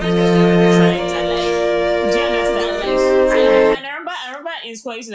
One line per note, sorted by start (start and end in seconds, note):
0.00 0.94 F3
0.00 2.83 F4
0.00 0.95 A4
0.00 0.94 D#5
0.95 2.82 A#3
0.95 2.81 A#4
0.95 2.85 D5
2.81 3.75 C4
2.81 3.75 D#4
2.81 3.28 G4
2.81 3.75 C5
3.31 3.75 A4